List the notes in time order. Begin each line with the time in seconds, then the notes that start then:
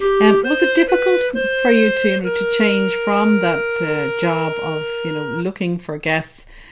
0.00 G4
0.43 C5
0.87 B4
1.34 C5
2.23 A#4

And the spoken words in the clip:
um, was it difficult for you to you know, to change from that uh, job of you know looking for guests